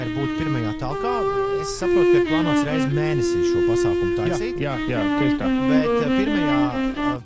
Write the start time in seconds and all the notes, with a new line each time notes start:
0.00 D#4
0.90 G4
1.82 F4
2.26 D#4
2.43 D4
2.68 C4
2.90 F4
4.70 D#4
4.95 D4
5.40 C4
5.83 A#3
6.05 C4
6.25 D4
6.71 C4
6.96 D4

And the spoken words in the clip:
ir būt pirmajā talkā, es saprotu, ka ir plānots reizes mēnesī šo pasākumu Jā, taisīt. jā, jā, tieši tā. Bet uh, pirmajā, uh,